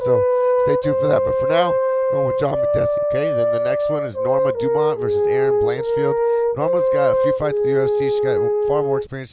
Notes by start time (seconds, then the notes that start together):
0.00 B4
0.82 C5
2.49 D5
4.14 C5
4.54 A#4
4.95 G#4
5.75 A#4
6.58 C5
7.40 G#4